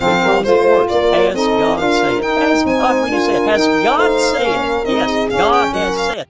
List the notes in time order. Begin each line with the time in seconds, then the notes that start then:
0.00 F3 C4 A4 F5
0.22 G3 A#4
0.43 A3 F4 C5
0.88 A#3 A#4 D5
1.33 C4 D#4 A4 D#5
1.76 D4 F4 A#4 F5
2.19 D#4 G5
2.64 C4 C5 G#5
3.07 D4 F4 A#4
3.53 D#4 G5
3.95 A3 C5 F5
4.37 A#3 C#4 A#4
4.84 C4 D#4 D#5
5.05 G#4
5.29 C#4 F5
5.52 G5
5.72 F#3 A#4 F#5
5.96 F5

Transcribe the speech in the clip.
Because it works. Has God said? Has God really said? Has God said? Yes, God has said.